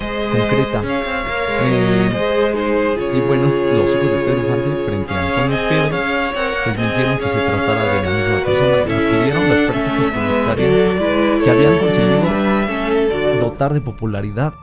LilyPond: <<
  \new Staff \with { instrumentName = "violin" } { \time 4/4 \tempo 4 = 142 dis''2 f''2 | dis''2 c''4 cis''4~ | cis''1 | f''4 gis''4 f''4 fis''4 |
gis''4 f''2 fis''4 | d''4 e''4 fis''4 e''4~ | e''4 d''2 cis''4 | d''4 e''2 d''4 | }
  \new Staff \with { instrumentName = "violin" } { \time 4/4 c''2 cis''2~ | cis''4 c''4 gis'2~ | gis'1 | cis''4 dis''4 cis''2 |
dis''4 cis''2. | b'4 a'2. | b'4 a'4 b'4 a'4~ | a'4 b'4 a'2 | }
  \new Staff \with { instrumentName = "viola" } { \time 4/4 gis'2. ais'4~ | ais'4 gis'4 dis'4 f'4~ | f'1 | gis'2. ais'4 |
gis'2. fis'4~ | fis'4 e'4 d'4 cis'4 | b4 fis'4 e'2 | d'2 cis'4 fis'4 | }
  \new Staff \with { instrumentName = "cello" } { \time 4/4 gis2 cis'8 c'8 ais8 gis8 | fis4 gis2 cis4~ | cis1 | cis'4 c'4 cis'4 c'8 ais8 |
c'4 cis'4. b8 ais4 | b4 cis'4 d'4 a4 | gis4 fis4 gis4 a4 | fis4 g4 a4 d4 | }
>>